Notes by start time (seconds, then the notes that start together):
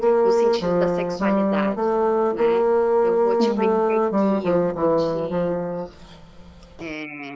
0.00 A#3
0.60 F3
1.18 G3
1.75 A3
2.37 A#3
3.56 A3
4.11 G3
4.44 F3
4.74 E3
5.29 F3